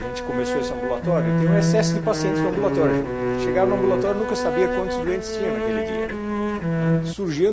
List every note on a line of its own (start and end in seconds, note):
0.00 1.02 B3
1.02 2.02 E3
2.02 2.53 D#3
2.56 3.05 C#3
3.05 4.05 B2
4.05 5.07 B3
5.07 6.09 A3
6.10 6.60 G#3
6.60 7.11 E3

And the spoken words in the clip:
gente começou esse ambulatório, tem um excesso de pacientes no ambulatório. Chegava no ambulatório nunca sabia quantos doentes tinha naquele dia. Né? Surgiam